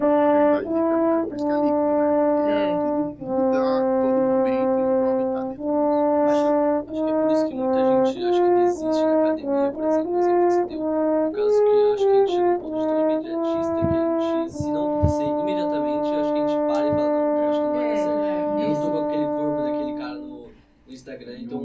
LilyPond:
\new Staff \with { instrumentName = "horn" } { \time 4/4 \tempo 4 = 94 d'4 e'4 d'2~ | d'4 c'2.~ | c'8. d'2 dis'4 c'16~ | c'8. f'4 dis'4 cis'8 dis'8 f'16~ |
f'8. dis'4 gis'4 g'8 f'8 dis'16~ | dis'8. e'2 d'4~ d'16~ | d'1~ | d'1 | }